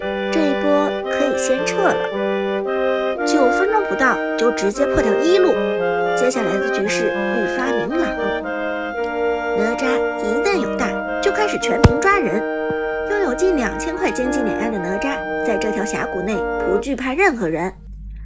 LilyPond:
<<
  \new Staff \with { instrumentName = "clarinet" } { \time 4/4 \tempo 4 = 114 d''2 dis''8 d''4.~ | d''4 dis''4 f''4 g''4~ | g''4 dis''2 f''4 | g''4 gis''2 g''4 |
f''1 | dis''8 f''2~ f''8 g''4~ | g''2~ g''8 gis''4. | g''2. f''4 | }
  \new Staff \with { instrumentName = "clarinet" } { \time 4/4 b'2 c''2 | b'4 c''4 ais'2~ | ais'4 c''2~ c''8 d''8 | dis''8 cis''16 dis''16 c''4. d''8 dis''8 d''8 |
c''4 ais'2.~ | ais'4 c''4 ais'2~ | ais'1~ | ais'2.~ ais'8 gis'8 | }
  \new Staff \with { instrumentName = "horn" } { \time 4/4 g'2. a'4 | g'2 f'4 dis'4~ | dis'4 g'4 gis'2 | g'4 f'2 dis'4~ |
dis'4 d'2. | dis'2 d'4 dis'4~ | dis'2. f'4 | dis'2. d'4 | }
  \new Staff \with { instrumentName = "bassoon" } { \time 4/4 g2 c'4 f4 | g4 c'4 d'4 dis'4~ | dis'4 c'8 ais8 gis8 g8 f4 | c'4 f8 g8 gis8 ais8 c'8 ais8 |
gis4 ais2. | g4 gis4 ais4 dis4~ | dis2 dis'4 d'4 | dis'4 dis2 ais4 | }
>>